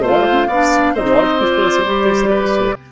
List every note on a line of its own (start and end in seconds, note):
0.00 0.45 A3
0.00 0.49 F4
0.00 0.47 C5
0.07 0.96 F5
0.47 0.93 B3
0.47 0.95 D4
0.47 0.93 D5
0.94 1.85 C4
0.94 1.39 D#4
0.94 2.29 C5
0.94 1.40 D#5
1.39 1.84 F4
1.39 2.75 D5
1.85 2.75 G3
1.85 2.75 G4
2.29 2.75 B4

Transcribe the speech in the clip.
horror psicológico e exploração de terceira pessoa.